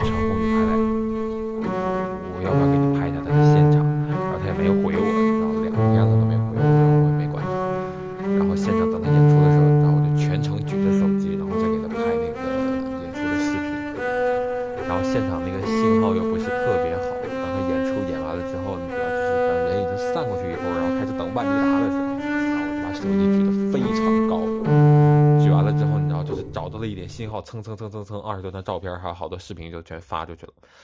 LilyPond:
\new Staff \with { instrumentName = "double bass" } { \time 4/4 \tempo 4 = 73 a2 fis4 cis4 | d4 fis8 g8 a4 a,4 | d4 fis4 g8 a8 d4~ | d4 g4 a8 ais8 c'4 |
d'4 b4 c'4 a4 | b4 c'2 b4~ | b4 c'4 cis'4 d'4 | g4 a4 d2 | }